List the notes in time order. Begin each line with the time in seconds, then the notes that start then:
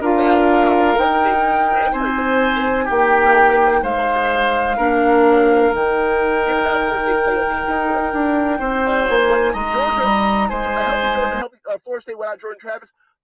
0.00 D4 F4 A#4 F5
0.97 D#4 G5
1.91 C4 C5 G#5
2.84 A#3 G4 G5
3.82 G#3 C5 F5
4.77 A#3 D4 A#4
5.73 D#3 D#4 G5
7.67 D#4
8.12 D4
8.59 C4 C5
9.07 A#3 G#5
9.53 G#3 D#5 A#5
10.02 G3
10.48 G#3 C5 G#5